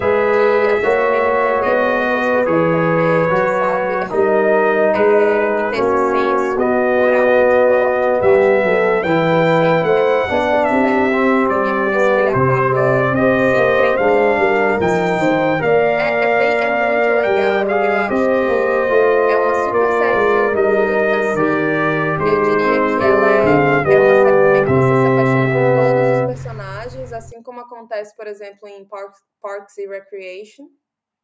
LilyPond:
<<
  \new Staff \with { instrumentName = "trumpet" } { \time 4/4 \tempo 4 = 73 e''2 dis''4 cis''4~ | cis''4 dis''4 b'4 cis''4 | dis''2 e''4 g''4 | fis''4 e''4 d''4 c''8 d''8 |
dis''4 f''4 g''4 f''4~ | f''4 g''8 f''8 dis''2 | d''4 dis''4 d''4 c''4 | d''8 f''8 dis''8 d''8 e''2 | }
  \new Staff \with { instrumentName = "horn" } { \time 4/4 b'4 cis''4. b'4.~ | b'4 ais'4 gis'4 fis'4~ | fis'2 g'8 a'8 b'4 | c''8 d''8 g'2. |
c''4. ais'4 c''8 d''4~ | d''2 c''2 | ais'2. dis'4 | gis'4 g'2. | }
  \new Staff \with { instrumentName = "trombone" } { \time 4/4 gis'4 fis'2 gis'4 | fis'4 dis'2 cis'4 | b2. e'4~ | e'8 d'4 c'4 b8 c'4 |
g'4 d'4 dis'4 ais'4~ | ais'4. gis'8 g'4 f'4~ | f'4 dis'4 g'4. c'8~ | c'4 b4 c'4 b4 | }
  \new Staff \with { instrumentName = "tuba" } { \time 4/4 gis4 ais4 b4 e4 | fis4 g4 gis4 ais4 | b2 g8 fis8 e4 | a8 b8 c'4 g4 c4 |
c'8 ais8 gis8 g8 f8 dis8 ais4~ | ais4 g4 c'8 ais8 a4 | ais8 gis8 g4 dis4 gis4 | g8 d8 g4 c2 | }
>>